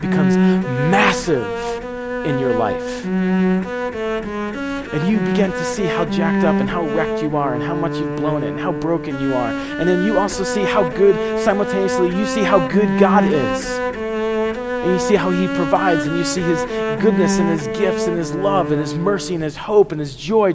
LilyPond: \new Staff \with { instrumentName = "cello" } { \time 4/4 \tempo 4 = 99 fis4 b4 ais4 b4~ | b4 fis4 b8 a8 gis8 cis'8 | ais8 fis8 b8 a8 g4 a4 | d2. cis'4 |
d'4 b4 a4 b4 | c'4 g4 c'8 b8 a4 | b4 cis'4 d'8 cis'8 b8 a8 | g4 a4 d2 | }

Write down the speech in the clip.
becomes massive in your life and you begin to see how jacked up and how wrecked you are and how much you've blown it and how broken you are. And then you also see how good, simultaneously, you see how good God is. And you see how he provides, and you see his goodness and his gifts and his love and his mercy and his hope and his joy